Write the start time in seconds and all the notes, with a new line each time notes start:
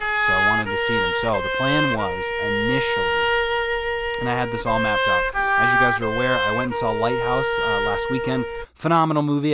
0.00 G#4
0.65 A#4
1.32 C5
1.98 A#4
4.65 C5
5.33 G4
6.01 C5
6.70 A#4